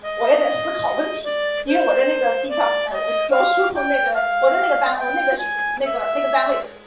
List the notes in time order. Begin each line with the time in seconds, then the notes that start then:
0.02 D#5
1.24 D5
1.66 C5
2.49 D5
2.91 D#5
3.30 F5
3.74 G5
4.13 F5
4.98 G5
5.37 G#5
5.84 E5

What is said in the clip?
我也在思考问题，因为我在那个地方呃教书那个我在那个单我那个那个那个单位